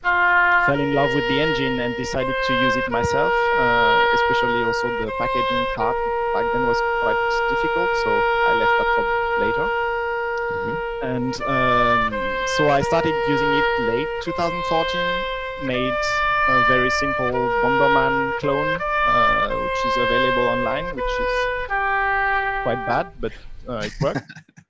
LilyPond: \new Staff \with { instrumentName = "oboe" } { \time 4/4 \tempo 4 = 83 f'4 ais'2 c''4 | ais'2. c''4 | ais'1~ | ais'2.~ ais'8. d''16~ |
d''8. c''4 ais'2 c''16~ | c''4.~ c''16 d''2~ d''16 | ais'4. c''8 d''4 c''4~ | c''4 b'4 g'2 | }